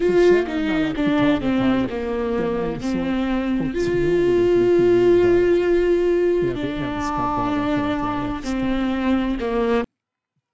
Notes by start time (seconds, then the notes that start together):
0.00 F4
0.46 D#4
0.96 D4
1.40 C4
1.89 A#3
2.80 C4
3.73 F4
6.55 D4
8.43 C4
9.40 A#3